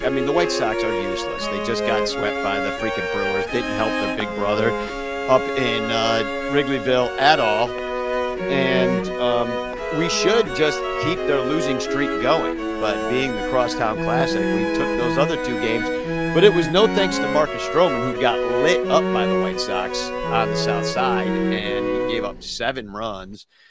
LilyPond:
<<
  \new Staff \with { instrumentName = "violin" } { \time 4/4 \tempo 4 = 86 cis''2 dis''4 f''4 | g''4 gis''4 f''2~ | f''2 fis''4 dis''4 | cis''4 dis''4 e''4 fis''8 e''8 |
dis''4 e''4 fis''2 | gis''2 fis''4 gis''4 | fis''4 e''4 dis''4 cis''4 | dis''8 cis''2~ cis''8 b'4 | }
  \new Staff \with { instrumentName = "violin" } { \time 4/4 gis'4 ais'8 cis''4 c''8 cis''4~ | cis''4 dis''4 c''4 cis''4~ | cis''2. b'4 | ais'4 b'2 cis''4 |
gis'2 cis''4 b'4~ | b'1 | ais'8 c''8 cis''4 b'4 ais'4 | b'2 ais'4 fis'4 | }
  \new Staff \with { instrumentName = "viola" } { \time 4/4 f'2 gis'2 | ais'4 dis'4 gis'2~ | gis'2 fis'2~ | fis'2 gis'4 fis'4~ |
fis'4 e'2 dis'4 | e'2 dis'4 e'8 dis'8 | cis'4 fis'2.~ | fis'4 gis'4 fis'8 e'8 dis'4 | }
  \new Staff \with { instrumentName = "cello" } { \time 4/4 cis'8 c'8 ais4 gis4 cis'4 | ais4 c'4 gis4 cis'4~ | cis'2 ais4 b4 | fis4 b4 ais8 gis8 ais4 |
c'4 cis'8 b8 a4 b4 | e8 fis8 gis8 e8 b4 e4 | fis8 gis8 ais4 b4 fis4 | b4 e4 fis4 b,4 | }
>>